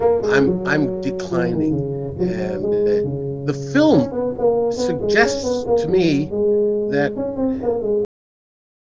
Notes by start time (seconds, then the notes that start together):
0.00 A#3
0.21 G#3
0.46 F#3
1.30 F3
1.52 D#3
1.70 C#3
2.19 F#3
2.62 G#3
3.03 C#3
3.92 C#4
4.12 B3
4.38 A#3
4.77 B3
5.01 G#3
5.22 C#4
5.43 B3
5.67 A#3
5.89 F#3
6.30 G#3
7.16 C#4
7.36 C4
7.62 A#3
7.82 G#3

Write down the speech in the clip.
I'm I'm declining, and uh, the film suggests to me that